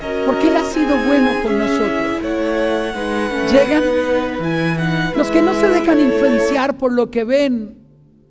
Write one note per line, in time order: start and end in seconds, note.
0.00 0.71 C#4
0.00 0.70 F#4
0.00 0.75 A#4
0.00 0.73 D#5
0.70 1.44 C4
0.70 1.43 D#4
0.70 1.46 G#5
0.77 2.21 G#4
1.44 2.17 C#4
1.44 1.82 C#4
1.44 2.19 E5
1.82 2.92 E4
2.21 2.94 A3
2.21 2.94 C#5
2.21 4.43 F#5
2.94 3.30 G#3
2.94 3.30 D#4
2.94 5.86 B4
3.30 3.67 A3
3.30 3.66 C#4
3.68 4.38 B3
3.68 4.42 D#4
4.38 5.11 E3
4.38 4.78 E4
4.38 4.77 G#5
4.77 5.12 D#4
4.77 5.14 F#5
5.12 5.85 G#3
5.12 6.59 E4
5.12 5.87 E5
5.86 6.59 A3
5.86 6.59 A4
5.86 6.59 C#5